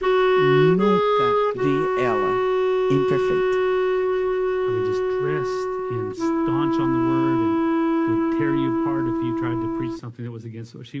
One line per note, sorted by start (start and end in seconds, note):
0.01 0.77 F#4
0.77 1.53 G#4
1.55 6.16 F#4
6.16 9.99 E4